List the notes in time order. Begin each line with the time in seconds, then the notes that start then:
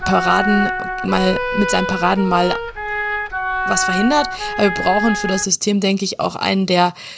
0.00 F#4
1.07 B4
2.16 A#4
2.75 G#4
3.30 F#4
4.38 G#4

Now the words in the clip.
Paraden mal mit seinen Paraden mal was verhindert. Aber wir brauchen für das System, denke ich, auch einen, der